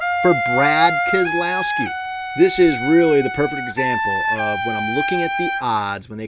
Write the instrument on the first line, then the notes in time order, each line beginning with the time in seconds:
trumpet
0.00 F5
1.24 G#5
1.86 F#5
3.76 A5
4.37 G5